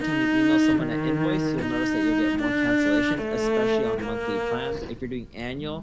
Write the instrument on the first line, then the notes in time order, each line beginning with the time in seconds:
cello
0.00 D#4
0.79 D#3
1.61 D#4
2.39 D4
3.17 A3
4.01 A#3